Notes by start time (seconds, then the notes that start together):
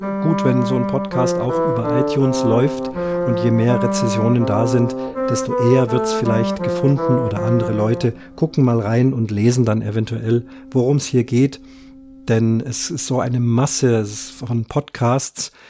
0.00 G3
1.10 F3
1.46 E3
1.81 D3
2.19 C3
2.94 F3
3.66 G3
4.37 C3
5.14 C4
5.47 B3
5.86 A3
6.23 G3
6.58 F3
6.95 E3
7.34 F3
8.06 C4